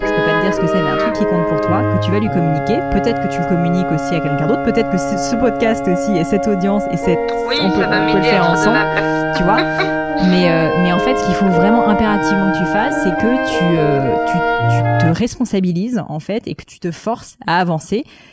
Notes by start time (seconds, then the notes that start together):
0.00 G#3 D#4 G#4 B4
0.54 G3 A#4 D#5
1.11 G#3 G#4 C5
1.66 G#2
2.23 C#3 C#4 F5
5.87 C#4
7.02 A#3 A#4
7.58 D#3 D#4 F#5
8.72 G5
9.82 D#4
10.09 D4
10.38 C4 C5
10.65 A#3
10.93 G#3 F5
11.48 A#3 D4 A#4
12.03 D#3 D#4 G5
12.60 D#4
12.91 D4
13.16 C4 C5
13.50 A#3
13.75 G#3 F5
14.03 A#3 A#4
14.58 A#2 D4
14.83 G#4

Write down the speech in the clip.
Je peux pas te dire ce que c'est mais un truc qui compte pour toi que tu vas lui communiquer. Peut-être que tu le communiques aussi à quelqu'un d'autre. Peut-être que ce podcast aussi et cette audience et cette on peut, on peut le faire ensemble. tu vois? Mais, euh, mais en fait, ce qu'il faut vraiment impérativement que tu fasses, c'est que tu, euh, tu, tu te responsabilises, en fait, et que tu te forces à avancer.